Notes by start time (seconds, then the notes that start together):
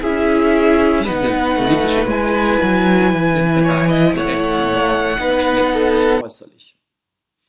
0.00 C#4 E4 G#4 E5
1.03 B3 D#4 B4 F#5
1.55 A3
2.06 G#3 E4 G#5
2.62 F#3
3.13 E3
3.62 C#5
3.88 D#5
4.14 A3 C#5 F#5
5.17 B3 D#4 B4
5.73 A4